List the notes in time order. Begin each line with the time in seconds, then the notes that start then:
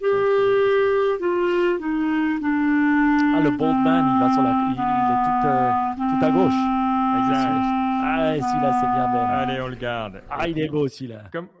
0.00 G4
1.19 F4
1.78 D#4
2.41 D4
3.58 C4
4.75 B3
5.96 C4
8.38 B3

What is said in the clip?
Ouais, je trouve c'est vrai. Ah, le bold man, il va sur la, il, est tout, euh, tout à gauche. Exact. Ah, celui-là, c'est bien Ben. Allez, on le garde. Ah, il est beau celui-là.